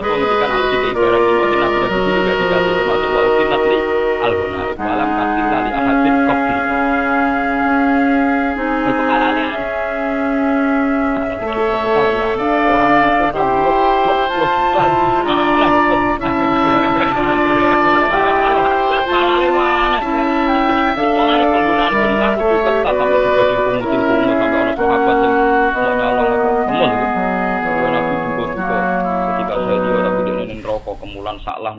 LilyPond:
<<
  \new Staff \with { instrumentName = "flute" } { \time 4/4 \tempo 4 = 63 dis''4 d''4 dis''2~ | dis''4 fis''4 f''2~ | f''4 gis''4 e''2~ | e''4 f''4 g''4 a''4 |
ais''4 a''2 g''4 | a''4. g''8 f''4 e''4 | d''4 e''4 fis''4 dis''4~ | dis''4 cis''2 b'4 | }
  \new Staff \with { instrumentName = "oboe" } { \time 4/4 b'4 ais'2.~ | ais'4 gis'2.~ | gis'1 | cis''4 d''4 c''2 |
d''4 e''4 d''4. c''8~ | c''8 d''8 e''4. d''4 cis''8 | b'4 ais'8 gis'8 fis'2 | gis'2 fis'8 e'8 dis'4 | }
  \new Staff \with { instrumentName = "clarinet" } { \time 4/4 gis'8 fis'8 f'4 fis'2~ | fis'4 dis'4 cis'2~ | cis'4 dis'4 cis'2 | a'2 g'4 f'4~ |
f'4 e'4 f'4 g'4 | f'4 e'4 a'4 ais'8 a'16 g'16 | fis'4 e'4 cis'4 b4~ | b2 ais4 fis4 | }
  \new Staff \with { instrumentName = "bassoon" } { \time 4/4 gis4 ais8 gis8 fis8 f8 dis4~ | dis4 gis4 cis'4 cis4 | cis'4 c'4 cis'2 | a4 d'4 e'4 f'8 e'8 |
d'4 cis'4 d'4 e'4 | f'4 cis'4 d'4 g8 a8 | b4 cis'4 ais4 b8 ais8 | gis8 fis8 e4 fis4 b,4 | }
>>